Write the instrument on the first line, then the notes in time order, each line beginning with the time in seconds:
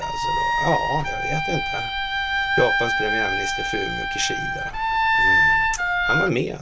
oboe
0.00 A#5
1.04 G5
4.72 A5
5.77 F5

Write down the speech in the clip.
alltså då. Ja, jag vet inte. Japans premiärminister Fumio Kishida. Mm. Han var med